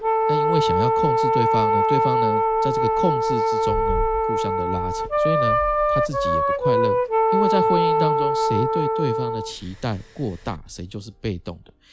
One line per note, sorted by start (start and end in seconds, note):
0.00 5.08 A4
5.09 6.08 D5
6.10 6.58 C#5
6.58 7.08 B4
7.08 9.55 A4